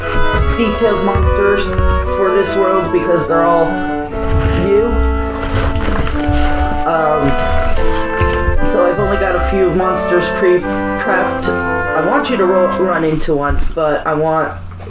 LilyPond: <<
  \new Staff \with { instrumentName = "flute" } { \time 4/4 \tempo 4 = 147 e''2. d''4 | cis''4 d''4 e''4 cis''4 | fis''2 e''2~ | e''2. fis''4~ |
fis''4 e''2 c''4~ | c''4 d''4 e''2 | d''4 c''4 b'4 c''4 | a'4 b'4 c''2 | }
  \new Staff \with { instrumentName = "oboe" } { \time 4/4 b'4 cis''2 b'4 | ais'4 b'2 a'4~ | a'1~ | a'1~ |
a'4 b'2 a'4~ | a'4 g'2. | a'2 g'2 | f'2 e'2 | }
  \new Staff \with { instrumentName = "clarinet" } { \time 4/4 gis'2 fis'2~ | fis'2 e'2 | d'2 cis'2~ | cis'2. d'4~ |
d'4 b2 e'4 | f'4 d'4 c'2 | a2 d'4 c'4~ | c'4 d'4 g2 | }
  \new Staff \with { instrumentName = "bassoon" } { \time 4/4 e'8 dis'8 cis'8 b8 ais4 b4 | fis4 b8 a8 gis4 a4 | d8 e8 fis8 d8 a2~ | a2. d'4~ |
d'4 gis2 a4~ | a4 b4 c'2 | fis2 g4 e4 | f8 e8 d4 c2 | }
>>